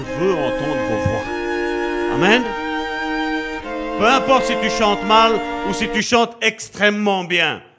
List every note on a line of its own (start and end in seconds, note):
0.00 1.20 C4
0.00 1.23 D#4
0.00 1.25 C5
0.00 2.41 G#5
1.23 2.42 D4
1.23 2.40 F4
1.23 3.63 A#4
2.40 4.80 D#4
2.40 3.62 D#4
2.40 3.61 G5
3.63 4.83 A3
3.63 4.83 C5
3.63 6.00 F5
4.83 6.00 A#3
4.83 6.00 D4
4.83 6.00 A#4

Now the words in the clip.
veux entendre vos voix. Amen. Peu importe si tu chantes mal ou si tu chantes extrêmement bien,